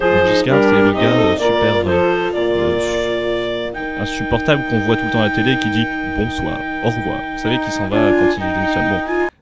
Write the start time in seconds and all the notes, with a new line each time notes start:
0.00 F3 F4 G#4 C5
0.25 D#4
0.47 G3 D4 G4 A#4
0.92 C3 D#4 D#5
1.14 A4
1.38 A#2 F4 A#4 D5
1.85 F3 A4 C5
2.32 A#2 A#4 D5
3.72 D#3 D#4 G5
7.42 D#4
7.89 D4 F4 G#5
8.36 D#4 G5
9.06 F4 G#5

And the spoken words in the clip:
Donc Giscard, c'est le gars euh, super euh, insupportable qu'on voit tout le temps à la télé qui dit bonsoir, au revoir. Vous savez qu'il s'en va quand il démissionne. Bon,